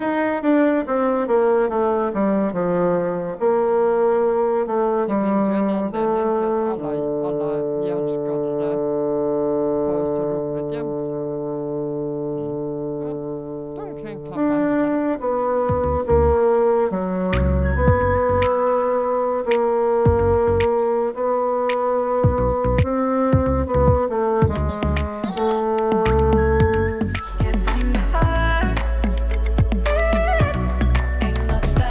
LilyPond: \new Staff \with { instrumentName = "bassoon" } { \time 4/4 \tempo 4 = 71 dis'8 d'8 c'8 ais8 a8 g8 f4 | ais4. a8 g4 a4 | d1~ | d1~ |
d4 d'4 b4 ais4 | fis4 b2 ais4~ | ais4 b2 c'4 | b8 a8 gis4 a2 | }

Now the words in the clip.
kanske. Eller? Jo men, jo men. Det finns ju en anledning till att alla, alla hjärnskadade har så roligt jämt. Mm. Ja, de kan klappa händerna.